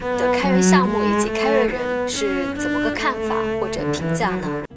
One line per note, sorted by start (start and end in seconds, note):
0.01 0.42 B3
0.42 0.84 F#3
0.84 1.26 G#3
1.27 1.69 A3
1.70 2.13 B3
2.15 2.56 C#4
2.56 2.96 D4
2.96 3.78 A3
3.78 3.99 D3
4.00 4.22 E3
4.23 4.43 F#3
4.43 4.64 D3